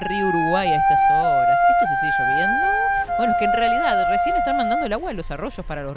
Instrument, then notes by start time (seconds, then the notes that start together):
flute
0.00 G#5
0.64 G5
1.23 F5
1.84 G5
3.07 F5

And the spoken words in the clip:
río Uruguay a estas horas. ¿Esto se sigue lloviendo? Bueno, es que en realidad recién están mandando el agua a los arroyos para los